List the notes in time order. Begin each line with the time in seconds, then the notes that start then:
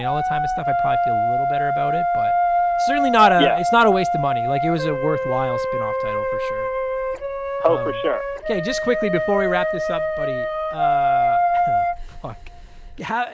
0.00 F#5
0.59 F5
4.77 C5
7.19 C#5
8.42 D#5
10.75 F5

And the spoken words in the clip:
in all the time and stuff, I'd probably feel a little better about it. But certainly not a. Yeah. It's not a waste of money. Like it was a worthwhile spin-off title for sure. Oh, Um, for sure. Okay, just quickly before we wrap this up, buddy. Uh, fuck. How,